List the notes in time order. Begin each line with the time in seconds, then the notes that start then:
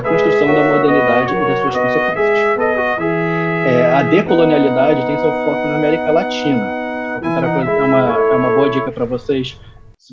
0.00 G#3 G#4 B4 E5
0.45 A#3 F#4 C#5
0.87 B3 B4 D#5
1.26 F#3 A#4 C#5
1.72 B3 B4 D#5
2.15 G#3 G#4 E5
2.55 B3 A4 D#5
2.76 F#4
2.96 E3 G#4 E5
4.26 B3 D#4 F#5
7.21 E3 E4 G#5
7.43 D#4 F#5
7.62 G#3 E4 E5
8.03 A4 C#5
8.10 A3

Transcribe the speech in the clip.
construção da modernidade e das suas consequências. É, a decolonialidade tem seu foco na América Latina. É uma, é uma boa dica para vocês se